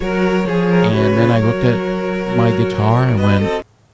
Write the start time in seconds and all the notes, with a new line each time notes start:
0.00 F#3 F#4 A#4 C#5
0.45 F3 G#4
0.69 A#4
0.92 C#3 F#4 B4
1.13 F4
1.32 F#3 F#4
1.39 A#4
3.16 B3 B4 D#5
3.39 C4 A4